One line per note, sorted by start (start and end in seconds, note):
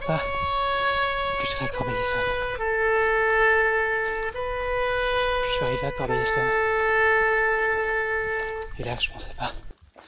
0.00 1.73 C#5
1.73 2.58 B4
2.58 4.32 A4
4.34 6.08 B4
6.08 8.68 A4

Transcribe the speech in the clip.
pas que je serais à Corbeil-Essonne. je suis arrivé à Corbeil-Essonne. Et là, je pensais pas